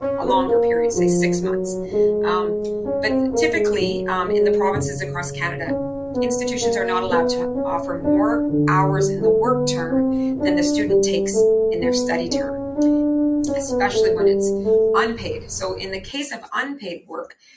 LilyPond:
\new Staff \with { instrumentName = "tuba" } { \time 4/4 \tempo 4 = 127 cis'8 c'8 ais4 f4 fis4 | gis2 cis'8 c'8 ais8 gis8 | fis4 gis4 cis2 | cis'4 b4 ais4 b4 |
cis'4 d'4 d4 g8 a8 | b4 c'4 d'4 g4 | a4 b4 cis'4 d'4~ | d'8 cis'8 b8 a8 g4 a4 | }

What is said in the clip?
a, longer period, say six months. Um, but typically, um, in the provinces across Canada, institutions are not allowed to offer more hours in the work term than the student takes in their study term, especially when it's unpaid. So, in the case of unpaid work